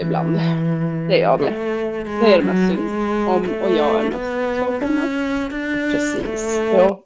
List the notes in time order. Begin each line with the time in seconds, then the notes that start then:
0.00 E3
1.38 A3
2.05 G#3
2.43 F#3
2.74 G#3
3.46 A3
4.12 B3
4.83 C#4
5.50 D4
6.25 A3